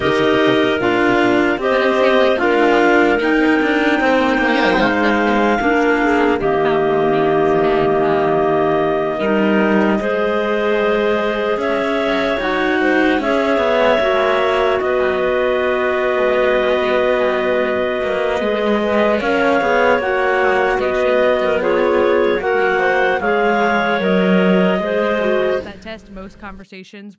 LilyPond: <<
  \new Staff \with { instrumentName = "clarinet" } { \time 4/4 \tempo 4 = 75 dis''4 f''4 dis''4 f''4 | g''2 f''2 | dis''1~ | dis''2~ dis''8 e''4 fis''8~ |
fis''8 e''2 dis''4.~ | dis''1 | f''4 fis''4 dis''4 cis''4 | fis''4 f''4 dis''2 | }
  \new Staff \with { instrumentName = "clarinet" } { \time 4/4 ais'2 c''4 ais'4~ | ais'4 c''2 ais'8 gis'8 | g'2.~ g'8 ais'8~ | ais'8 c''2 cis''4. |
c''8 cis''2 b'4.~ | b'2.~ b'8 dis''8 | cis''2 b'8. ais'16 gis'4 | ais'8 c''8 cis''2 c''4 | }
  \new Staff \with { instrumentName = "clarinet" } { \time 4/4 g'4 f'4 g'4 f'4 | dis'2. d'4 | ais2.~ ais8 dis'8~ | dis'8 gis'2. fis'8~ |
fis'8 gis'4 fis'2~ fis'8~ | fis'2. gis'8 b'8 | ais'8 gis'8 fis'2 f'4 | fis'4 gis'4 ais'4 gis'8 fis'8 | }
  \new Staff \with { instrumentName = "cello" } { \time 4/4 dis'4 d'4 c'4 d'4 | dis'8 d'8 c'8 ais8 gis4 ais4 | dis2.~ dis8 g8~ | g8 gis2 cis'4 dis'8~ |
dis'8 cis'8 b8 ais4 b4.~ | b2~ b8 ais8 gis4 | cis'8 b8 ais4 b2 | ais4 gis4 fis4 gis4 | }
>>